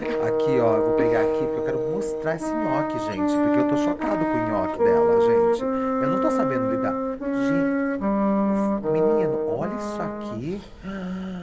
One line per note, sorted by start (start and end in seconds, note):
0.00 2.39 D#3
2.39 3.15 D#4
3.15 3.95 D4
3.98 4.77 D#4
4.77 5.57 A#3
5.57 7.17 C4
7.19 7.99 C#4
8.00 8.80 G3
8.81 9.59 D#3
9.59 10.39 G#3